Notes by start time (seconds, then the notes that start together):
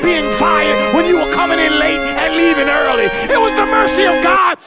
0.00 G#3 G#4 C5 D#5
1.08 C#4 C#5 F5
2.19 A#3 A#4 G5
3.24 C4 D#4 C5
3.31 G#5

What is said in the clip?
being fired when you were coming in late and leaving early. It was the mercy of God